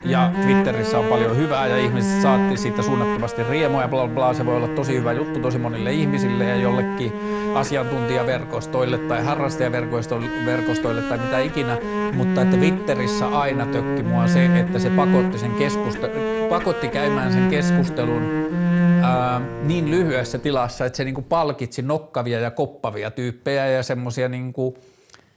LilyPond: \new Staff \with { instrumentName = "cello" } { \time 4/4 \tempo 4 = 94 f8 g8 a4 ais8 gis8 g4 | gis4 ais4 dis2~ | dis4 g2 gis4 | ais4 dis2. |
dis'4 cis'8 c'8 ais8 gis8 fis4 | gis4 cis4 f4 fis4 | gis4 a4 ais8 gis8 fis8 f8 | dis4 f4 ais,2 | }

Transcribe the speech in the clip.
Ja Twitterissä on paljon hyvää ja ihmiset saatti siitä suunnattomasti riemua ja bla bla, se voi olla tosi hyvä juttu tosi monille ihmisille ja jollekin asiantuntijaverkostoille tai harrastajaverkostoille tai mitä ikinä, mutta että Twitterissä aina tökki mua se, että se pakotti, sen keskustel- pakotti käymään sen keskustelun ää, niin lyhyessä tilassa, että se niinku palkitsi nokkavia ja koppavia tyyppejä ja semmoisia niinku,